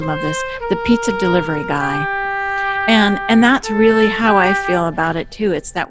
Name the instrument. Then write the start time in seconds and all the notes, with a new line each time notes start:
oboe
0.00 C5
0.60 A#4
1.79 G4
3.63 A4
4.24 G4